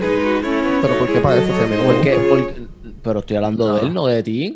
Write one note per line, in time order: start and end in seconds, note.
0.00 0.43 G#3
0.00 0.44 D#4
0.00 0.21 G#4
0.00 0.42 B4
0.23 0.42 F#4
0.42 0.63 A3
0.42 0.85 C#4
0.42 0.84 E4
0.42 1.25 C#5
0.63 0.84 B3
0.84 1.05 A3
0.84 1.06 D#4
0.84 1.06 F#4
1.06 1.25 G#3
1.06 1.23 E4
1.06 1.27 G#4
1.23 1.67 F#3
1.23 1.44 F#4
1.23 2.11 D#5
1.29 1.47 A4
1.47 1.69 A4
1.47 1.68 C#5
1.67 2.09 G#3
1.67 2.08 D#4
1.67 2.08 C5
2.08 2.52 C#3
2.08 2.50 F4
2.08 2.50 G#4
2.08 2.52 C#5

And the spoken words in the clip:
cabrón? Pero ¿por qué para eso? Si a mí no me Porque, gusta. porque, pero estoy hablando de él, no de ti.